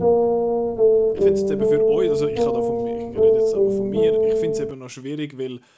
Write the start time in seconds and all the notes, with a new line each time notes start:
0.00 A#3
0.76 A3
1.19 G3
1.58 A3
2.35 A#3
3.16 A3
3.55 G3
3.94 A3